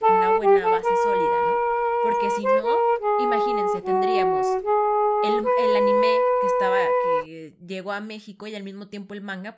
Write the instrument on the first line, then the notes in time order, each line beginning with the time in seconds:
saxophone
0.01 A4
0.40 G4
0.61 A4
0.82 A#4
2.42 C5
2.61 A#4
2.98 G#4
3.81 F#4
4.62 G#4
5.42 B4